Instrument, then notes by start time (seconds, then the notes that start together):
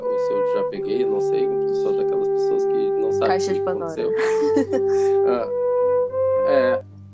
horn
0.00 B4
0.73 G4
3.95 A4
4.66 G4
5.38 B4
6.09 C5